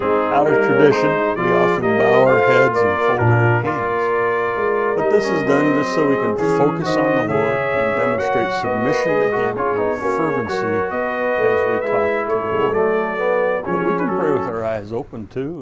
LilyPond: <<
  \new Staff \with { instrumentName = "trumpet" } { \time 4/4 \tempo 4 = 132 gis'4 ais'4 c''4 d''4 | dis''4 f''4 d''4 ais'4 | d''2. dis''4~ | dis''2 gis'4 dis''4 |
e''2 fis''4 dis''4~ | dis''4 cis''2. | dis''2 e''4 cis''4 | d''2 cis''8. b'16 a'4 | }
  \new Staff \with { instrumentName = "horn" } { \time 4/4 dis'4. cis'8 c'8 dis'8 gis'4 | ais'4 c''4 ais'4 f'4 | ais'1~ | ais'4 gis'2 c''4 |
cis''2. b'4~ | b'8 ais'8 gis'4 fis'8 gis'8 ais'4 | b'2. a'4~ | a'2 gis'4 fis'4 | }
  \new Staff \with { instrumentName = "trombone" } { \time 4/4 c'4 ais4 dis'4 f'4 | ais4 f'2 d'4 | f'2. dis'8 cis'8 | c'2 cis'4 fis'4 |
gis'2 fis'2 | gis'8 fis'8 f'8 dis'8 cis'4 fis'4~ | fis'2 e'2 | a4 b4 cis'2 | }
  \new Staff \with { instrumentName = "tuba" } { \time 4/4 gis4 g4 gis4 f4 | g4 a4 ais4 ais,4 | ais2 gis4 g4 | fis2 e4 dis4 |
cis4 cis'8 b8 ais8 fis8 b8 ais8 | gis4 cis'8 b8 ais4 fis4 | b4 a4 gis4 a8 gis8 | fis2 f4 fis4 | }
>>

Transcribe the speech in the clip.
Out of tradition, we often bow our heads and fold our hands. But this is done just so we can focus on the Lord and demonstrate submission to Him and fervency as we talk to the Lord. But we can pray with our eyes open too,